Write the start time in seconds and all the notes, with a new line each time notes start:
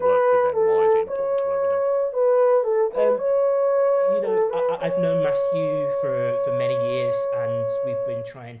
0.00 B4
0.53 A4
1.07 C#5
2.13 B4
2.64 A4
2.93 B4
3.18 C#5
4.23 A4
4.50 B4
4.78 C#5